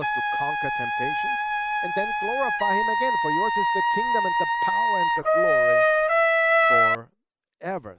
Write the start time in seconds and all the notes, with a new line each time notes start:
0.01 G#5
2.59 A#5
5.25 D#5
6.09 E5